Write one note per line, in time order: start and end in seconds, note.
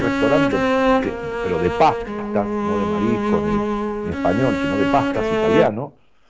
0.00 0.51 C#4
0.51 1.03 C4
1.03 2.05 A#3
2.05 4.12 G#3
4.12 5.14 C#4
5.14 5.66 A3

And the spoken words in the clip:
restaurante, pero de pastas, no de mariscos ni, ni español, sino de pastas, italiano,